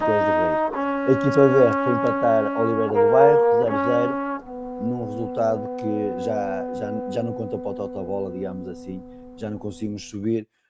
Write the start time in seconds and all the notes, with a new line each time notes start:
0.00 D#4
0.74 C#4
2.93 A#3
3.67 C#4
4.40 B3